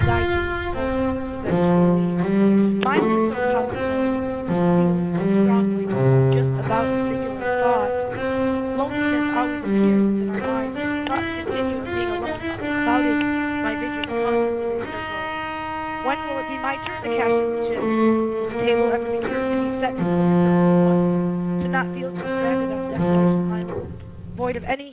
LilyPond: \new Staff \with { instrumentName = "double bass" } { \time 4/4 \tempo 4 = 81 f'4 c'4 f4 g4 | a8 b8 c'4 f4 g4 | c4 c'4 b4 c'4 | d'4 g4 c'8 d'8 e'8 c'8 |
f'8 dis'16 e'16 d'2 ais4 | dis'2. ais4 | a4 ais4 c'4 f4~ | f2 c'4 f4 | }